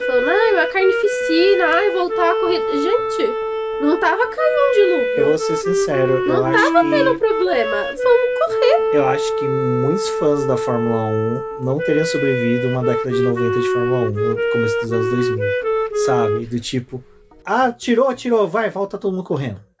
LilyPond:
\new Staff \with { instrumentName = "clarinet" } { \time 4/4 \tempo 4 = 117 b'4. ais'8 b'2 | a'1~ | a'8 b'2 a'8 g'8 fis'8~ | fis'8 e'4. a'8 cis''4 b'8~ |
b'8 a'2.~ a'8~ | a'2. b'4~ | b'4 a'8 g'8 fis'4. gis'8 | ais'4 fis'4 b'8 a'8 gis'4 | }